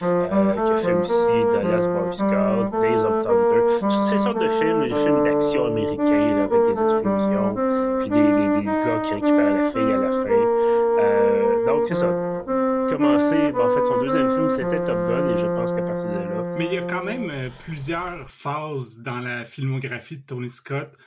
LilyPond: \new Staff \with { instrumentName = "bassoon" } { \time 4/4 \tempo 4 = 111 f8 g8 a8 f8 ais4 f4 | g4 a4 ais4 g4 | a4 d2 d'4 | ais8 a8 g4 c'4 d'4 |
dis'4 d'4 c'4 ais4~ | ais2 f4 c'4 | d'4 b4 c'4 f4~ | f1 | }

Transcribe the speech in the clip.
euh, qui a fait aussi The Last Boy Scout, Days of Thunder, ces sortes de films, des films d'action américains là, avec des explosions, puis des, des, des gars qui récupèrent la fille à la fin. Euh, donc c'est ça commencé, ben, en fait, son deuxième film, c'était Top Gun, et je pense qu'à partir de là... Mais il y a quand même euh, plusieurs phases dans la filmographie de Tony Scott.